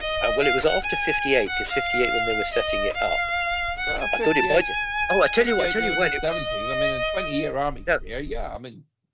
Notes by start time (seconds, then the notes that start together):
0.00 D#5
0.41 F5
0.66 F#5
0.83 G#5
1.46 F#5
1.69 F5
2.51 D#5
2.94 F5
3.77 F#5
4.01 G#5
4.21 A5
4.60 G#5
5.44 F#5
6.29 D#5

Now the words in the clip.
uh, well, it was after fifty eight because fifty eight when they were setting it up. Uh, I thought it might. Oh, I tell you what. I tell you when. Seventies. I mean, a twenty-year army No. career. Yeah, I mean,